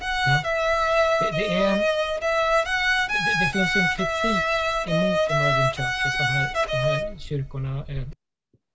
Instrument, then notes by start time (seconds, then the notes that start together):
violin
0.00 F#5
0.43 E5
1.31 D#5
2.21 E5
2.65 F#5
3.08 G#5
3.52 F#5
3.97 E5
4.87 D#5
5.28 E5
5.76 F#5
6.54 E5
6.68 D#5